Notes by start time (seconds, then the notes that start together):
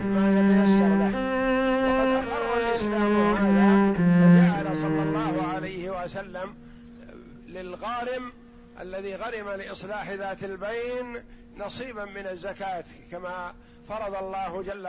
0.00 G3
1.12 C4
2.22 A#3
2.79 G#3
3.37 G3
3.97 F3
4.54 D#3
5.65 A#3